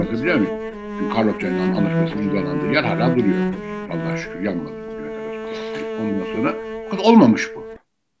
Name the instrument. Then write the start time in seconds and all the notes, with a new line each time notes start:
cello
0.02 A3
0.72 G#3
1.41 F#3
1.75 E3
2.13 D3
2.82 E3
3.17 F#3
3.55 G#3
3.89 E3
4.23 A3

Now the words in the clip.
Anlatabiliyor muyum? Çünkü Karlofça'nın anlaşmasının imzalandığı yer hala duruyor. Allah şükür yanmadı bugüne kadar. Ondan sonra fakat olmamış bu.